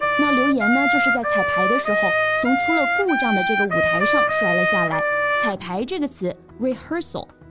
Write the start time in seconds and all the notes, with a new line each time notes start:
0.00 D5
0.60 F5
1.23 D5
1.84 D#5
2.44 F5
3.07 G5
3.70 D#5
4.00 D5
4.28 D#5
4.91 D5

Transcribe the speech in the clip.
那刘岩呢，就是在彩排的时候从出了故障的这个舞台上摔了下来。彩排这个词 rehearsal。